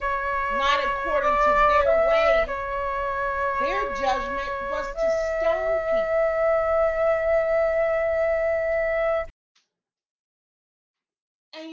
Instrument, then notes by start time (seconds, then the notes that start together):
flute
0.00 C#5
1.21 D5
1.84 E5
2.47 C#5
4.93 E5